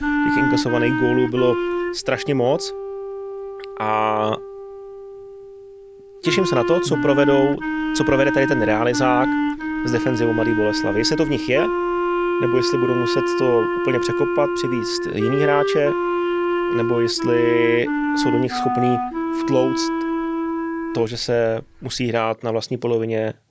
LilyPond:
\new Staff \with { instrumentName = "clarinet" } { \time 4/4 \tempo 4 = 91 d'4 dis'4 f'4 g'4~ | g'1~ | g'4. f'4 d'4 dis'8~ | dis'4. d'4 dis'4.~ |
dis'4. f'2~ f'8~ | f'2. g'4 | f'2 e'4 d'4 | b4 e'2. | }